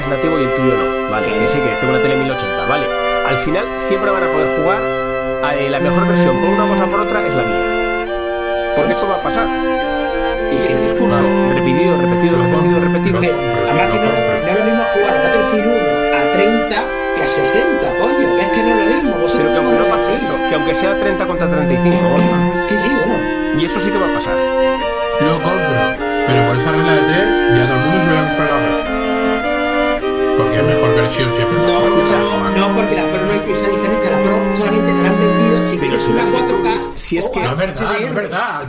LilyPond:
<<
  \new Staff \with { instrumentName = "violin" } { \time 4/4 \tempo 4 = 52 e''4 f''4 g''8 f''8 e''4~ | e''4 a''4 f''4 g''4~ | g''4. a''2 f''8~ | f''8 g''4 f''4 g''4 a''8~ |
a''8 g''2 a''4.~ | a''8 ais''4. g''8 f''8 g''4~ | g''4 f''4 dis''4 d''4 | dis''4 c''4 cis''4 ais'4 | }
  \new Staff \with { instrumentName = "violin" } { \time 4/4 c''2 d''4 c''4~ | c''2. d''4 | c''2.~ c''8 d''8~ | d''2~ d''8 c''4.~ |
c''8 d''4 c''2~ c''8~ | c''8 ais'8 c''8 d''8 dis''8 ais'4. | dis''4. d''8 g'8 a'8 ais'4~ | ais'4 gis'2. | }
  \new Staff \with { instrumentName = "viola" } { \time 4/4 g'4 a'4 g'2~ | g'4 f'2. | e'8 d'16 e'16 f'2.~ | f'8 ais'4 a'4 g'4 f'8 |
e'8 f'4 e'4 f'4.~ | f'4. ais'4 gis'8 g'8 f'8 | dis'8 d'8 c'8 d'8 dis'4 f'4 | dis'2 cis'8 dis'8 f'4 | }
  \new Staff \with { instrumentName = "cello" } { \time 4/4 c'4 a4 b4 c'4 | c4 f8 g8 a4 ais4 | c'8 ais8 a8 g8 f4. ais8 | a8 ais8 c'8 d'4 e'4 f'8~ |
f'8 ais4 c'4 f4 f'8 | dis'8 d'8 c'8 ais8 c'8 d'8 dis'8 d'8 | c'8 ais8 a8 b8 c'4 ais8 gis8 | g8 dis8 gis8 g8 f4 cis4 | }
>>